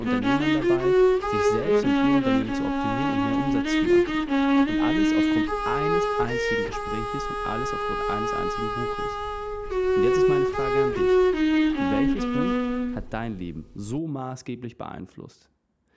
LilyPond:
\new Staff \with { instrumentName = "viola" } { \time 4/4 \tempo 4 = 148 b8 cis'8 dis'8 f'8 fis'4 gis'4 | gis8 cis'4 c'8 cis'2~ | cis'4 dis'8 f'8 dis'8 cis'4 dis'8~ | dis'4. gis'2 ais'8~ |
ais'8 gis'2.~ gis'8~ | gis'1 | fis'2 gis'4 fis'4 | dis'4 cis'4 b2 | }